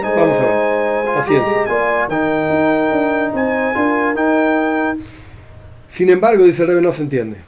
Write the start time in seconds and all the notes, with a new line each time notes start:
0.00 G#3 D#4 C5 G#5
1.06 F4
1.26 G3 G4 D#5 A#5
1.44 G#3
1.65 A#3 F4 D5 G#5
2.07 D#3 D#4 A#4 G5
2.49 D#4
2.91 D4
3.33 C4 C5 G#5
3.74 D4 F4 A#4
4.14 D#4 G5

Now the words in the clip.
Vamos a ver. Paciencia. Sin embargo, dice el Rebe, no se entiende.